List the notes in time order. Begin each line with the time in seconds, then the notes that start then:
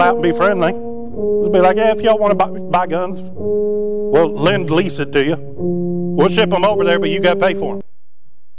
0.00 A#3
1.16 G#3
2.25 F#3
3.38 G#3
4.46 C#3
5.59 F3
6.71 G3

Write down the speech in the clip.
out and be friendly. We'll be like, yeah, if y'all want to buy, buy guns, we'll lend lease it to you. We'll ship them over there, but you got to pay for them.